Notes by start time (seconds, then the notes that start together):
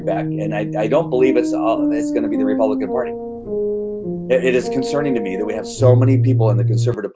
0.00 D#3
1.14 D#4
1.75 D4
2.32 C4
2.86 A#3
3.45 G#3
4.03 F3
4.62 A#3
5.78 A#2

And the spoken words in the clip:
back. And I, I don't believe it's uh, it's going to be the Republican Party. It, it is concerning to me that we have so many people in the Conservative